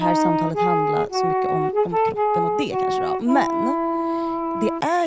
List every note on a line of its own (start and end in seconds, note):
0.00 0.52 D#4
0.53 1.07 G#4
1.08 1.72 F#4
1.72 1.86 G#4
1.91 2.13 A4
2.13 2.66 G#4
2.67 3.21 F#4
3.22 4.81 E4